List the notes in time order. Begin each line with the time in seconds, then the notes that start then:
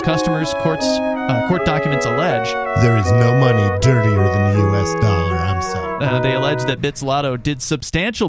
0.00 D#4 F#4 C5 G#5
0.38 C#4 E4 C#5
0.77 C4 D#4 D#5
1.15 F#5
1.52 C#4 G#4 C#5 E5
1.90 B3
2.26 A#3 F#4 F#5
2.65 E5
3.04 B3 B4 D#5
3.40 A#3
3.78 G#3 E4 E5
4.15 F#3 F#4 D#5
4.53 E3 G#4 C#5
5.28 F#3 F#4
5.64 A#4
5.82 E4
6.01 B2 D#4 F#4 B4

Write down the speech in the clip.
customers, courts, uh, court documents allege There is no money dirtier than the U.S. dollar. I'm sorry. uh, they allege that Bitzlato did substantial